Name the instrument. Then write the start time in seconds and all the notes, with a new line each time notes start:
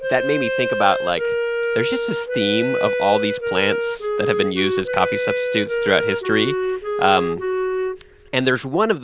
clarinet
0.00 C5
1.17 A#4
2.27 B4
3.40 A#4
3.99 G#4
4.53 F#4
4.84 B4
5.67 A#4
6.21 F#4
6.81 G#4
7.38 F#4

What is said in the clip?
that made me think about like, there's just this theme of all these plants that have been used as coffee substitutes throughout history. Um, and there's one of